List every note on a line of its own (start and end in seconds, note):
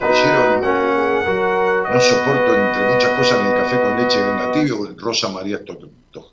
0.00 0.63 B3
0.00 0.63 D#4
0.00 0.94 F#4
0.00 0.61 B4
0.61 1.25 A#3
0.61 1.25 C#4
0.61 1.84 F#5
0.96 1.24 G#4
1.24 1.88 F#3
1.24 4.67 F#4
1.24 1.86 A#4
1.84 4.67 B3
1.84 4.67 B4
1.84 4.65 D#5